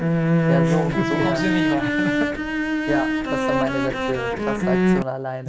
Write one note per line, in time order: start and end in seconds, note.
0.00 0.90 E3
0.92 1.35 E4
1.35 1.78 D#4
1.78 2.34 D4
2.35 3.24 D#4
3.25 3.67 C4
3.67 3.90 C#4
3.93 4.14 C4
4.14 4.37 A#3
4.37 4.60 G#3
4.61 5.02 F#3